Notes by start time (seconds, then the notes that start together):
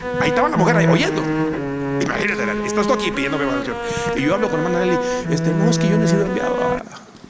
0.01 B3
0.54 E3
1.00 D#3
1.57 C#3
2.11 G#3
3.14 C#4
3.65 A#3
4.19 B3
5.24 E3
6.26 B3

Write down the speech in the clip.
ahí estaba la mujer ahí, oyendo. Imagínate, estás tú aquí pidiéndome evaluación. Y yo hablo con el hermano Nelly, este, no, es que yo no he sido enviado a...